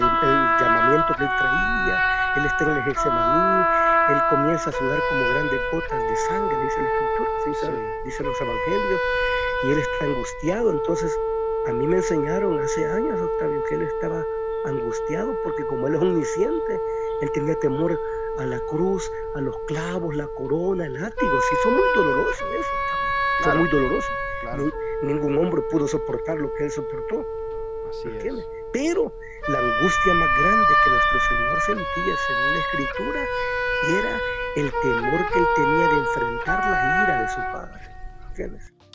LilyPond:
\new Staff \with { instrumentName = "oboe" } { \time 4/4 \tempo 4 = 51 e'4 fis'4. e'4. | b'4 a'2 b'4~ | b'4 a'2.~ | a'1~ |
a'2 b'4 cis''4~ | cis''4 a'2.~ | a'4 d''2 cis''4 | b'4. ais'16 gis'16 ais'4 fis'4 | }